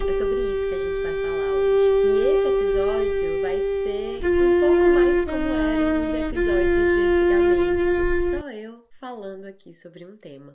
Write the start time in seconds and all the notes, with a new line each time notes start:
0.00 G4
4.22 F4
5.26 D#4
6.34 F4